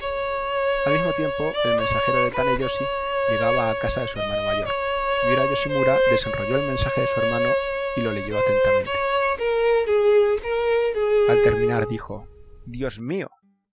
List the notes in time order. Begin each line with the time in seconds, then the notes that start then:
0.00 C#5
1.54 D5
1.78 C#5
2.33 B4
2.61 C#5
4.15 D#5
4.65 C#5
5.69 C5
6.21 C#5
8.31 C5
8.86 C#5
9.38 A#4
9.86 G#4
10.43 A#4
10.94 G#4